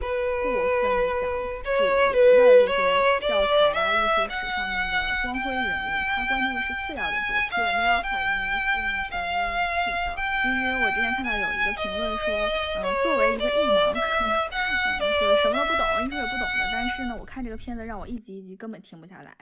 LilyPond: \new Staff \with { instrumentName = "violin" } { \time 4/4 \tempo 4 = 112 b'2. cis''4 | b'4 cis''4 d''4 e''4 | fis''2 g''2~ | g''4 gis''4 f''4 g''4~ |
g''4 f''2 g''4~ | g''4 gis''4 dis''2 | cis''4 d''4 e''4 fis''4 | d''4 e''4 fis''2 | }